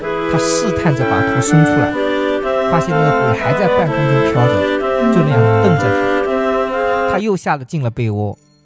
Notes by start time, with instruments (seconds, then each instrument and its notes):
0.00 bassoon E3, cello E4, clarinet G#4 B4
0.95 bassoon C#4, clarinet A4 G5
1.45 bassoon D4, cello D4, clarinet F#5
1.91 bassoon B3, clarinet G4 D5
2.42 bassoon C4, cello C4, clarinet E5
2.87 bassoon A3, clarinet A4 F5
3.37 bassoon G#3, cello B3, clarinet B4 E5
3.62 clarinet D5
3.86 bassoon A3, cello E4, clarinet A4 C5
4.33 bassoon B3, cello D4, clarinet D5
4.58 clarinet G4
4.79 bassoon C4, cello C4, clarinet E5
5.28 bassoon A3, clarinet A4 F5
5.76 bassoon B3, cello D4, clarinet G4
6.25 cello C4, bassoon C4, clarinet E5
6.71 clarinet G#4 F5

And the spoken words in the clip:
他试探着把头伸出来，发现那个鬼还在半空中飘着，嗯就那样嗯瞪着他。他又吓得进了被窝，